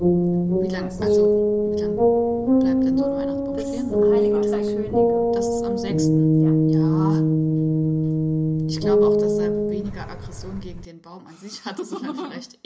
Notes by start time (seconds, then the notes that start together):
0.00 F3
0.49 F#3
0.99 G#3
1.97 A#3
2.46 C4
2.95 C#4
3.90 G#3
4.92 A#3
5.89 D#3
8.82 G#3